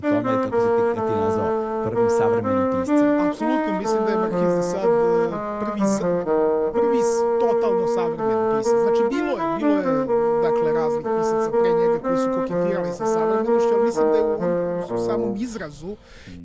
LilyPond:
\new Staff \with { instrumentName = "bassoon" } { \time 4/4 \tempo 4 = 125 d'8 c'8 ais4 a2 | ais4 c'4 d'4 dis'4 | a4 f4 ais4 gis4 | g8 f8 dis4 ais2~ |
ais4 a4 ais4 f'8 e'8 | d'8 c'8 ais2 a4 | ais4 c'4 f4 a4 | ais4 dis4 f4 ais,4 | }